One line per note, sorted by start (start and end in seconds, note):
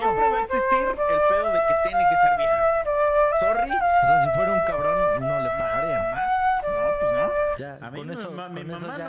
0.01 0.48 A4
0.48 0.96 C5
0.96 1.43 D5
1.43 1.90 E5
1.91 2.37 F5
2.37 2.84 E5
2.84 3.32 D5
3.32 3.53 E5
3.53 3.65 F5
3.69 3.80 G5
3.80 4.25 F5
4.25 4.72 E5
4.72 5.19 D5
5.20 6.14 E5
6.14 6.61 F#5
6.62 7.56 D5